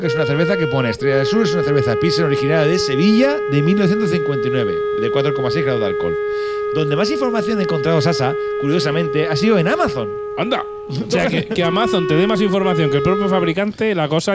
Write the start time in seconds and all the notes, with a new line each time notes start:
0.00 A#4
0.97 G#4
11.59 F#4
12.58 G#4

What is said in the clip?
Que es una cerveza que pone Estrella del Sur, es una cerveza Pilsen originaria de Sevilla de 1959, de 4,6 grados de alcohol. Donde más información he encontrado, Sasa, curiosamente, ha sido en Amazon. Anda. O sea, que, que Amazon te dé más información que el propio fabricante, la cosa